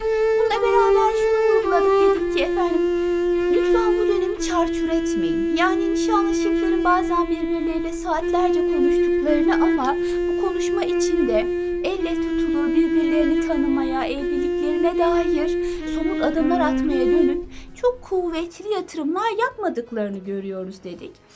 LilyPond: \new Staff \with { instrumentName = "viola" } { \time 4/4 \tempo 4 = 110 a'4 g'4 a'4 g'4 | f'1 | e'1~ | e'2. f'4~ |
f'4 e'4 f'2~ | f'2 e'2~ | e'2 f'2~ | f'4 dis'4 c'4 f'4 | }